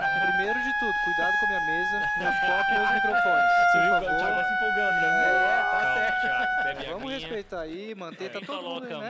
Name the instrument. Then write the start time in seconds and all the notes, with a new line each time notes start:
clarinet
0.00 G5
0.45 G#5
2.23 G5
3.11 F5
4.05 F#5